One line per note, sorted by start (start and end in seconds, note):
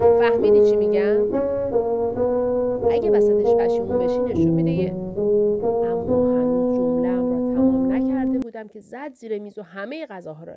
0.00 0.41 A#3
0.41 1.28 G#3
1.32 1.71 C#4
1.71 2.14 A#3
2.15 2.80 B3
2.82 3.01 A#3
3.01 3.44 G#3
3.44 3.87 A#3
3.89 4.32 B3
4.34 4.75 E3
4.75 5.16 F#3
5.16 5.59 G#3
5.62 6.05 A#3
6.07 7.56 B3
7.56 8.42 C4